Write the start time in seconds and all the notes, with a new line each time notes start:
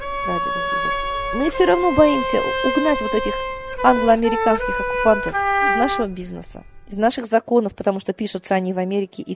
0.00 C#5
1.52 C5
3.77 B4
4.23 A4
4.59 B4
5.32 G4